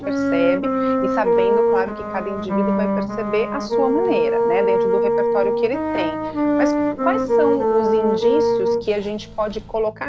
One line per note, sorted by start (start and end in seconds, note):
0.00 0.61 C#4
0.61 1.23 C4
1.23 1.85 A#3
1.85 2.47 G#3
2.47 3.07 G3
3.07 3.69 G#3
3.69 5.70 A#3
5.72 6.33 D#4
6.33 6.95 D4
6.97 7.27 C4
7.27 7.57 A#3
7.57 8.19 A3
8.19 8.81 A#3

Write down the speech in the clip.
percebe? E sabendo, claro, que cada indivíduo vai perceber a sua maneira, né, dentro do repertório que ele tem. Mas quais são os indícios que a gente pode colocar